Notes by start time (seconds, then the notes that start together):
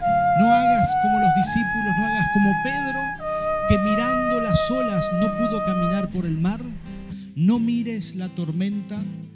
0.00 F5
0.86 F#5
1.46 G#5
3.19 D#5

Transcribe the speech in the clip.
No hagas como los discípulos, no hagas como Pedro, que mirando las olas no pudo caminar por el mar. No mires la tormenta,